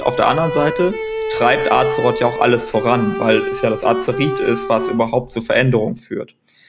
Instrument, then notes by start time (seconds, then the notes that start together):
violin
0.00 B4
0.90 A4
2.73 G4
3.82 F#4
4.10 G4
4.76 F#4